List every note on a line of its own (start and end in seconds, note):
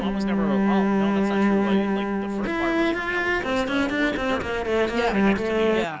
0.00 2.44 G3
2.46 2.94 E4
2.94 3.42 F4
3.43 3.67 C4
3.67 3.89 C#4
3.89 4.14 D4
4.16 4.40 C4
4.41 4.65 A#3
4.65 4.88 A3
4.88 5.12 A#3
5.12 5.36 G3
5.36 5.84 A3